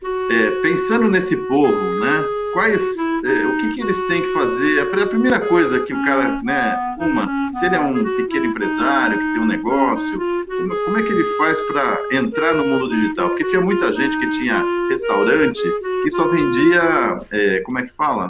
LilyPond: \new Staff \with { instrumentName = "clarinet" } { \time 4/4 \tempo 4 = 112 fis'2. gis'4~ | gis'4 fis'8 e'8 dis'4 fis'4~ | fis'2 gis'4 cis'4 | b4 dis'8 cis'8 b8. gis'16 fis'8 e'8 |
dis'2 cis'8 dis'8 f'8 fis'8 | gis'2. ais'4 | dis'8 f'8 fis'8 f'8 dis'4 f'4 | ais'4 gis'8 fis'8 f'2 | }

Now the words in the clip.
é, pensando nesse povo, né? Quais, é, o que, que eles têm que fazer? A primeira coisa que o cara, né, uma, se ele é um pequeno empresário que tem um negócio, como, como é que ele faz para entrar no mundo digital? Porque tinha muita gente que tinha restaurante que só vendia, é, como é que fala?